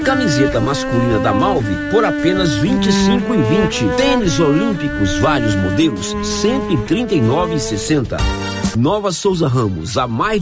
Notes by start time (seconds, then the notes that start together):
0.00 D4
0.55 C4
1.61 D4
2.66 G3
3.19 A3
3.71 B3
4.24 C#4
4.75 D4
5.80 G#3
6.89 A3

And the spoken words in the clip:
Camiseta masculina da Malve por apenas R$ 25,20. Tênis olímpicos vários modelos R$ 139,60. Nova Souza Ramos, há mais